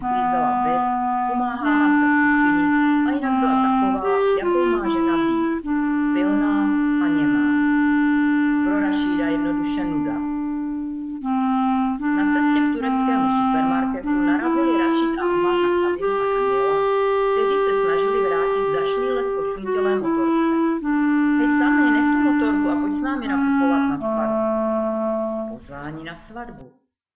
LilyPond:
\new Staff \with { instrumentName = "clarinet" } { \time 4/4 \tempo 4 = 75 b2 d'2 | c'4 g'8 f'8 e'4 d'4~ | d'1~ | d'2 c'4 d'4 |
c'4. d'8 e'4 f'4 | g'1~ | g'8 fis'8 e'4 d'2~ | d'4 cis'4 a2 | }